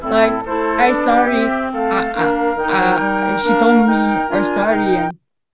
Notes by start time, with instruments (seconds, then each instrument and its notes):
0.00 bassoon A2, clarinet C4, oboe E4, flute A4
0.44 bassoon A3, clarinet E4, oboe A4, flute C5
0.85 bassoon B3, clarinet D4, flute D5
1.07 oboe G4
1.26 clarinet C4, bassoon C4, flute E5
1.72 bassoon A3, oboe A4, flute F5
2.14 bassoon A#3, clarinet D4, oboe A#4
2.55 bassoon D#3, clarinet D#4, flute G5
2.77 bassoon F3
2.98 bassoon G3
3.41 bassoon A#3, clarinet D4, flute F5
3.85 clarinet D#4, bassoon D#4, flute G5
4.28 bassoon D4, clarinet F4, flute G#5
4.66 clarinet D#4, bassoon D#4, flute G5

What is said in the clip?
like i sorry. I, I, I, she told me her story and